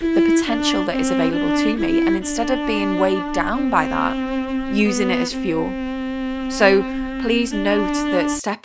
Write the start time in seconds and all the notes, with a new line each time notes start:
0.01 E4
0.45 D4
0.90 C4
1.32 D4
1.78 E4
2.21 D4
3.53 C4
4.84 B3
5.32 C4
7.51 D4